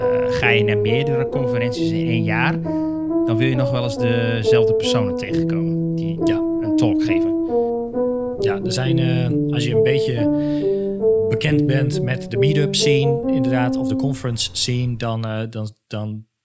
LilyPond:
\new Staff \with { instrumentName = "tuba" } { \time 4/4 \tempo 4 = 136 b4 gis4 ais4 b4 | e2 dis'4 e'4 | cis'4 b4 a4 b4 | e2 e'4 dis'4 |
e'4 ais4 b4 g8 fis8 | e4 d4 a4 d'4 | g4 a4 d4 fis4 | g4 a8 ais8 c'2 | }